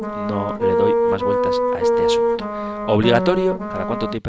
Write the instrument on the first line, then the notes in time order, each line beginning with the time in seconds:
bassoon
0.00 G#3
0.58 A#3
1.17 B3
1.79 A#3
2.38 G#3
3.01 F#3
3.58 G#3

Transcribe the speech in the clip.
no le doy más vueltas a este asunto. Obligatorio, cada cuánto tiempo